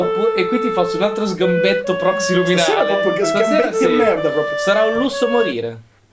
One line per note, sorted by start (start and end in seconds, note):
0.00 1.36 A4
1.38 1.83 B4
1.83 2.74 C#5
2.74 3.21 D5
3.21 3.67 E5
3.70 4.15 A4
4.15 5.07 D5
5.10 5.53 C#5